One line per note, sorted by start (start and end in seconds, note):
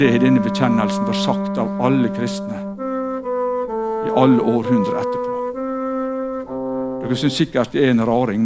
0.00 2.76 G3
2.76 3.22 C4
3.22 3.66 B3
3.66 4.58 A3
4.62 5.53 B3
5.53 6.45 C4
6.46 7.38 C3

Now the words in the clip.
det i denne bekjennelsen vært sagt av alle kristne i alle århundrer etterpå. Dere syns sikkert det er en raring,